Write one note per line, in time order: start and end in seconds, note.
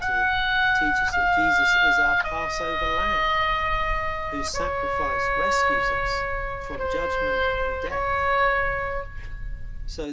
0.00 1.12 F#5
1.12 2.23 F5
2.23 4.50 D#5
4.53 6.78 C#5
6.78 7.90 C5
7.90 9.03 C#5